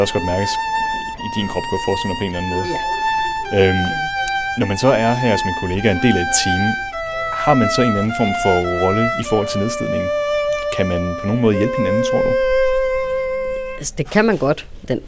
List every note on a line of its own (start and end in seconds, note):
0.00 1.15 A5
1.17 2.33 A#5
2.33 3.45 A5
3.45 4.60 G5
4.60 5.76 A5
5.77 6.92 G5
6.92 8.07 E5
8.08 8.64 F5
8.64 9.22 E5
9.24 11.52 D5
11.52 13.83 C5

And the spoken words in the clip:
også godt mærkes i din krop, kunne jeg forestille mig på en eller anden måde. Ja. Øhm, når man så er her som en kollega, en del af et team, har man så en anden form for rolle i forhold til nedslidning? Kan man på nogen måde hjælpe hinanden, tror du? Altså, det kan man godt, den